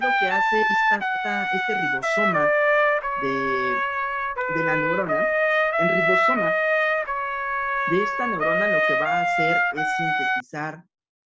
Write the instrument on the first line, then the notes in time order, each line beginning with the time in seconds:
trumpet
0.00 G5
0.30 A5
1.00 F#5
2.02 E5
2.33 D5
3.02 C#5
4.36 B4
5.07 D#5
5.72 E5
6.36 D#5
7.06 C#5
8.39 D#5
9.05 F5
9.76 F#5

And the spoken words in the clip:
lo que hace este ribosoma de, de la neurona? En ribosoma de esta neurona lo que va a hacer es sintetizar